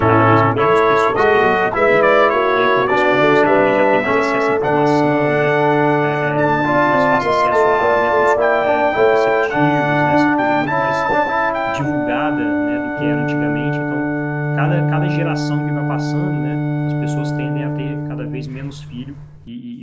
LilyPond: <<
  \new Staff \with { instrumentName = "trumpet" } { \time 4/4 \tempo 4 = 104 a'4 cis''4 dis''4 e''8 d''8 | cis''4 d''4 e''2 | fis''2. a''4~ | a''8 c'''8 a''4. g''4.~ |
g''8 fis''4. g''8 a''4. | g''8 fis''2.~ fis''8~ | fis''1~ | fis''1 | }
  \new Staff \with { instrumentName = "horn" } { \time 4/4 e'4 a'2 b'4 | fis'2 b'4 a'4~ | a'2.~ a'8 d''8~ | d''8 dis''4 d''2 cis''8~ |
cis''8 a'2.~ a'8~ | a'1~ | a'1~ | a'1 | }
  \new Staff \with { instrumentName = "trombone" } { \time 4/4 cis'4 e'4 fis'4 e'4~ | e'4 d'2 cis'4 | d'2.~ d'8 f'8~ | f'2~ f'8 e'8 d'8 e'8~ |
e'8 d'2 e'8. d'16 e'8~ | e'8 d'2.~ d'8~ | d'1~ | d'1 | }
  \new Staff \with { instrumentName = "tuba" } { \time 4/4 a,4 a4 gis8 fis8 gis4 | ais4 b8 a8 g4 a4 | d2. d'4 | c'8 ais8 a8 ais8 a8 ais4 a8~ |
a8 d4 d'4 cis'4.~ | cis'8 d'2 d4.~ | d1~ | d1 | }
>>